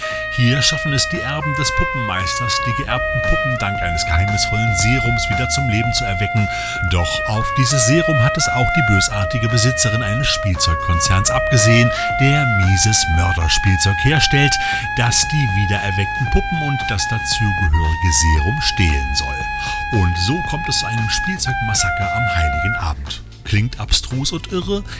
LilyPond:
\new Staff \with { instrumentName = "trumpet" } { \time 4/4 \tempo 4 = 84 dis''2 c''4 cis''4 | dis''4 f''2.~ | f''4.~ f''16 dis''8 cis''8 dis''4 f''16~ | f''8. dis''2 cis''4 dis''16~ |
dis''8. f''4 g''4 gis''4 g''16~ | g''8. gis''2 g''4 gis''16~ | gis''8. ais''4 gis''2~ gis''16~ | gis''2 g''8 f''4. | }